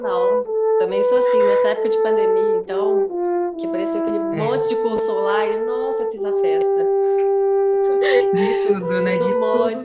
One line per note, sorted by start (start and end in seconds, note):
0.00 0.44 B4
0.45 0.89 A4
0.89 1.74 B4
1.74 2.63 A4
2.66 3.08 G4
3.08 3.52 F4
3.52 4.40 E4
4.40 6.16 A4
6.16 8.80 G4
8.80 9.69 B4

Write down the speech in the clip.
não. Também sou assim, nessa época de pandemia, então, que apareceu aquele é. monte de curso online, nossa, eu fiz a festa. De tudo, né? Fiz um de monte